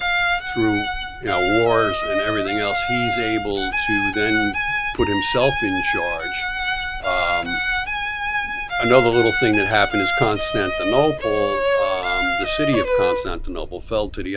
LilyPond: \new Staff \with { instrumentName = "violin" } { \time 4/4 \tempo 4 = 145 f''4 fis''2 f''4 | dis''2 f''2~ | f''8 fis''8 gis''4 fis''4 gis''4 | ais''4 gis''2 fis''4~ |
fis''4 f''4 fis''4 gis''4~ | gis''4 f''4 fis''4 gis''8 fis''8 | f''4 dis''2 cis''4~ | cis''4 f''4 dis''8. cis''16 b'4 | }